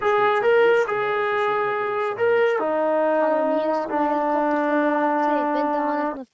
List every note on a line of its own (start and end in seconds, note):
0.01 0.42 G#4
0.42 0.85 A#4
0.87 2.16 G#4
2.17 2.59 A#4
2.59 3.88 D#4
3.89 6.16 D4